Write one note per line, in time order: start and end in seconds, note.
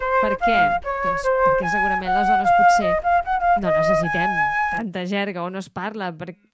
0.00 0.39 C5
0.40 0.80 F5
0.83 1.23 C#5
1.23 1.62 C5
1.62 2.02 G#5
2.04 2.43 F#5
2.43 2.81 F5
2.81 3.01 D#5
3.03 3.23 F5
3.24 3.39 F#5
3.39 3.59 F5
3.63 4.02 D#5
4.02 4.81 G#5